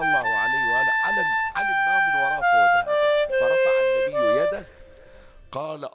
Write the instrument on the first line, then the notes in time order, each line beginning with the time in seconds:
clarinet
0.00 G5
0.22 A5
1.54 G5
2.40 F5
2.85 D5
3.29 C5
4.12 D5